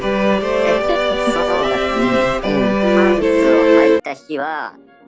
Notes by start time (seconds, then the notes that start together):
0.00 G3 G4 B4 D5
0.41 A3 C5
0.80 B3 D5
1.61 C4 E5
2.00 C5
2.42 G3 B4 D5
2.82 F4
3.16 A3 E4 A4 C5